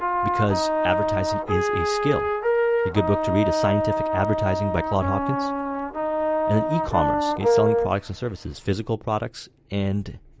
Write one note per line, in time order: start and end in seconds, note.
0.00 0.48 F4
0.49 1.46 D#4
1.48 2.42 G#4
2.42 2.91 A#4
2.95 4.98 D#4
4.98 5.93 C#4
5.93 6.90 D#4
6.91 7.39 D4
7.41 7.90 A#3